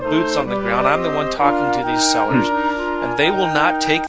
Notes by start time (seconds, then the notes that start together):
0.00 A3 D#4 C5
0.44 G3 G4 B4 D5
0.91 C4 C5 D#5
1.37 D4 F4 A#4 F5
1.81 D#4 G5
2.27 D4 F4 A#5
2.50 D#4
2.75 F4
2.98 G#5
3.18 D#4 G5